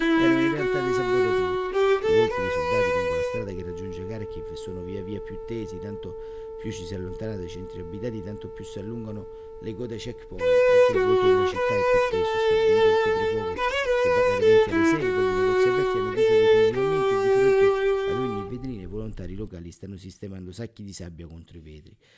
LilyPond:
\new Staff \with { instrumentName = "violin" } { \time 4/4 \tempo 4 = 104 e'4 fis'2 g'8 a'8 | b'2 a'2~ | a'1~ | a'1~ |
a'2 b'4 fis'4 | b'4 a'2~ a'8 b'16 cis''16 | b'4 a'8 e'8 fis'2 | a'4 g'2. | }